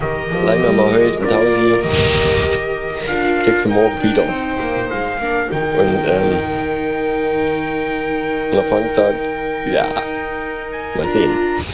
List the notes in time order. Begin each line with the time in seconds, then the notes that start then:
0.00 D#3 G4 A#4 D#5
0.30 F3
0.62 G3
0.91 G#3
1.23 A#3 F4 D5
1.82 D#3 G4 D#5
3.06 D4 F4 F5
3.67 D#4 G5
3.99 D4
4.27 C4 C5
4.59 A#3
4.89 G#3 F5
5.18 A#3 D4 A#4
5.48 D#3 D#4 G5
9.81 D#4
10.71 G#5
11.02 D4 F4 A#5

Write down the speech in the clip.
leih mir mal heute ein Tausi, kriegst du morgen wieder. Und, ähm, und der Frank sagt, ja, mal sehen,